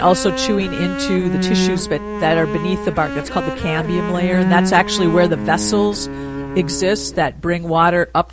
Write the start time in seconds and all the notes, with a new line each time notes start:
0.00 C4
0.64 C#4
1.20 F#3
1.78 G#3
2.97 C#4
3.29 C4
3.58 A#3
3.84 G#3
4.17 F#3
4.73 G#3
5.33 G#2
5.93 C#3